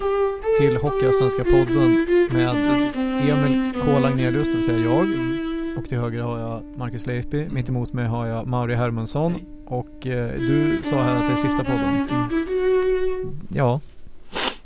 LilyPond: \new Staff \with { instrumentName = "viola" } { \time 4/4 \tempo 4 = 144 g'4 a'4 g'4. f'8 | e'4 f'8 e'8 d'4 c'4~ | c'4 b4 e'2~ | e'2 d'2~ |
d'1~ | d'1~ | d'4 e'4 d'2 | cis'4 d'8 e'8 fis'2 | }